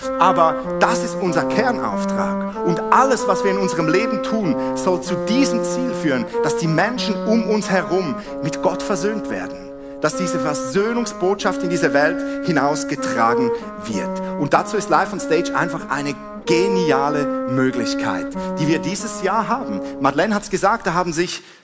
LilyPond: \new Staff \with { instrumentName = "bassoon" } { \time 4/4 \tempo 4 = 95 c'4 f4 c4 g4 | a4 b4 c'4 c4 | f2 ais8 gis8 fis4 | gis4 cis2. |
c'4 gis4 cis'2~ | cis'8 c'8 ais8 gis8 fis4 gis4 | cis'4 gis4 ais4 c'4 | cis'4 fis4 gis4 cis4 | }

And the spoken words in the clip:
Aber das ist unser Kernauftrag. Und alles, was wir in unserem Leben tun, soll zu diesem Ziel führen, dass die Menschen um uns herum mit Gott versöhnt werden dass diese Versöhnungsbotschaft in diese Welt hinausgetragen wird. Und dazu ist Live on Stage einfach eine geniale Möglichkeit, die wir dieses Jahr haben. Madeleine hat es gesagt, da haben sich